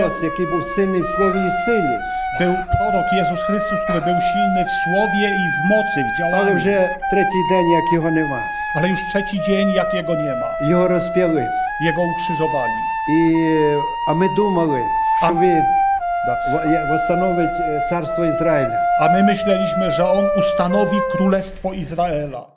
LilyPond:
\new Staff \with { instrumentName = "flute" } { \time 4/4 \tempo 4 = 90 cis''4. dis''8 f''4 fis''4 | f''4 dis''4 f''4 g''4~ | g''2 gis''8 g''8 ais''4 | gis''2 dis''4 e''4~ |
e''4 fis''8 gis''8 a''2 | ais''2 a''4 g''4 | f''2. e''4 | f''4 e''4 d''4 c''4 | }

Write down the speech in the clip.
Христос, який був сильний в слові і силі. Był prorok Jezus Chrystus, który był silny w słowie i w mocy, w Але działaniu. вже третій день, як його нема. Ale już trzeci dzień, jak jego nie ma. Його розп'яли. Jego ukrzyżowali. І, а ми думали, що А- він Da. в- я- восстановить е, царство Ізраїля. A my myśleliśmy, że on ustanowi królestwo Izraela.